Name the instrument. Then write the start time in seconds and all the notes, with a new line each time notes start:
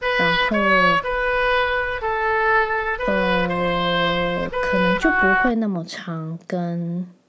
oboe
0.01 B4
0.52 C#5
1.03 B4
2.01 A4
2.98 B4
3.49 C5
4.52 B4
5.00 F#4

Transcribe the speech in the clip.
然后，呃，可能就不会那么常跟